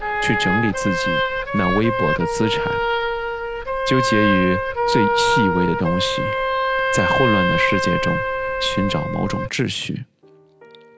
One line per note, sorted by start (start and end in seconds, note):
0.00 0.73 G#4
0.73 1.45 C5
1.45 1.82 C#5
1.83 2.19 C5
2.19 3.65 A#4
3.65 4.75 C5
4.75 5.83 A#4
5.83 9.49 C5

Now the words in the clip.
去整理自己那微薄的资产。纠结于最细微的东西，在混乱的世界中寻找某种秩序。